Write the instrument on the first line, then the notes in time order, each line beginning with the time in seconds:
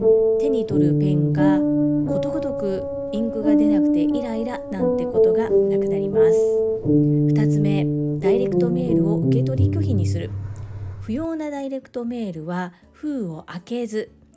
tuba
0.00 A3
0.70 D3
1.36 D4
2.06 C#4
3.43 D4
4.10 C#4
4.79 B3
5.13 A3
5.48 G3
6.12 A3
6.85 D3
8.22 G3
8.51 F3
8.88 E3
9.22 C3
9.56 G2